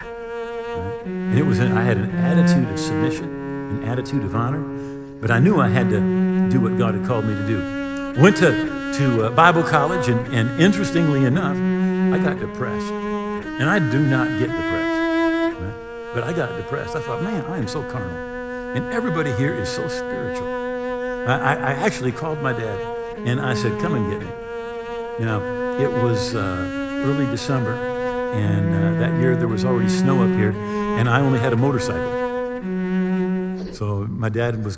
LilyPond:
\new Staff \with { instrumentName = "cello" } { \time 4/4 \tempo 4 = 57 ais4 fis4 f8 dis8 cis4~ | cis4 fis4.~ fis16 cis'4 dis'16~ | dis'16 cis'8 b4 cis'4 fis4 gis16~ | gis8. dis'4 e'4 ais4~ ais16~ |
ais8. b2.~ b16~ | b4 ais4 gis4 ais4 | b4 cis'4 b4 e4 | fis4 gis8 ais8 b4 fis4 | }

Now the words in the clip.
Right? And it was, I had an attitude of submission, an attitude of honor, but I knew I had to do what God had called me to do. I went to, to uh, Bible college, and, and interestingly enough, I got depressed. And I do not get depressed, right? But I got depressed. I thought, man, I am so carnal. And everybody here is so spiritual. I, I actually called my dad and I said, come and get me. Now, it was uh, early December, and uh, that year there was already snow up here, and I only had a motorcycle. So my dad was